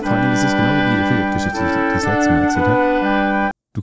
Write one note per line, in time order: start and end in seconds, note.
0.00 1.54 G3
0.00 1.50 D4
0.00 1.52 B4
0.00 2.03 G5
1.52 2.02 C#4
1.52 2.01 E4
1.52 2.53 A4
2.01 3.51 D4
2.01 2.52 D4
2.01 3.03 F#5
2.55 3.00 B3
2.55 3.51 B4
3.00 3.50 G3
3.00 3.51 G5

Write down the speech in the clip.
vor allen Dingen, das ist genauso wie die Affiliate-Geschichte, die ich, das letzte Mal erzählt habe du